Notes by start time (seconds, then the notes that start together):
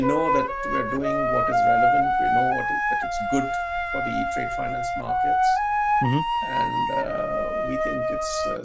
0.01 B4
0.47 C#5
1.01 D#5
1.51 F5
2.01 F#5
2.51 G#5
3.01 F5
5.05 F#5
5.56 G#5
6.03 A#5
7.06 D#5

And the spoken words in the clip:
know that we're doing what is relevant. We know what that it's good for the trade finance markets. Mm-hmm. And uh, we think it's uh,